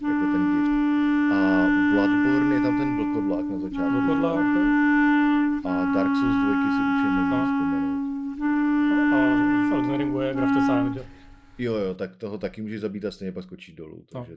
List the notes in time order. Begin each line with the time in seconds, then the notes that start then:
0.00 D4
3.71 C#4
4.32 D4
5.62 C#4
8.37 D4
10.30 C#4